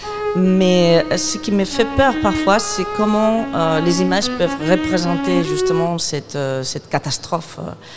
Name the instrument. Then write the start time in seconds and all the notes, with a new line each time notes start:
viola
0.02 G#4
0.44 D#4
1.70 C#4
2.08 D#4
2.50 G#4
3.35 C#4
4.21 B3
4.43 C#4
4.59 D#4
5.02 C#4
5.44 F#4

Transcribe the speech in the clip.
Mais ce qui me fait peur parfois, c'est comment les images peuvent représenter justement cette, cette catastrophe